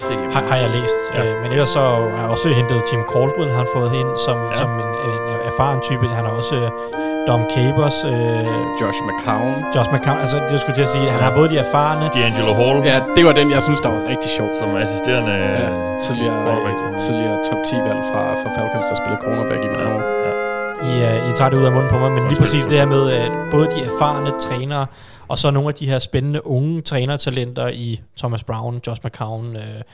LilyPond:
<<
  \new Staff \with { instrumentName = "trumpet" } { \time 4/4 \tempo 4 = 78 c''2. d''4 | c''4 d''2.~ | d''4 g''4. gis''8 ais''4 | gis''4 g''4 f''4 g''4~ |
g''4 f''4 g''2 | gis''2 g''4 gis''4 | g''8 f''8 dis''4 f''4 e''4 | d''8 c''8 b'8 a'8 b'4 a'4 | }
  \new Staff \with { instrumentName = "horn" } { \time 4/4 g'4 a'2 ais'4 | c''4 ais'2.~ | ais'1 | c''8 d''8 dis''2 d''4 |
c''4. ais'2~ ais'8 | c''4 ais'2 c''4 | d''4 c''2 b'4~ | b'8 a'8 gis'8 a'4 gis'8 e'4 | }
  \new Staff \with { instrumentName = "trombone" } { \time 4/4 e'2 f'2~ | f'1~ | f'4 dis'2 f'4 | dis'8 f'8 g'4 c'4 g'8 f'8 |
dis'4 f'4 dis'2~ | dis'4 f'4 dis'2 | d'4 g'4 gis'2 | e'4. c'8 d'8 b8 c'4 | }
  \new Staff \with { instrumentName = "tuba" } { \time 4/4 c'4 a4 f4 ais4 | a4 ais2.~ | ais4 dis'2 d'4 | c'4. ais8 a4 b4 |
c'4 d'4 dis'4 d'4 | c'4 d'4 dis'4 c'4 | b4 c'4 gis4 e4 | a4 e'4 e4 a4 | }
>>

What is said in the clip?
har, har jeg læst. Ja. Øh, men ellers så har jeg også hentet Tim Caldwell, har han fået ind som, ja. som en, en erfaren type. Han har også øh, Dom Capers, øh, Josh McCown. Josh McCown, altså det skulle til at sige, han Ja. har både de erfarne, D'Angelo Hall, Ja, det var den, jeg synes, der var rigtig sjov. som assisterende Ja, øh, tidligere, øh, tidligere top 10-valg fra, fra Falcons, der spillede cornerback i mange ja, år. ja. I, uh, I tager det ud af munden på mig, men lige Undskyld, præcis det her med, at både de erfarne trænere, og så nogle af de her spændende unge trænertalenter i Thomas Brown, Josh McCown, uh,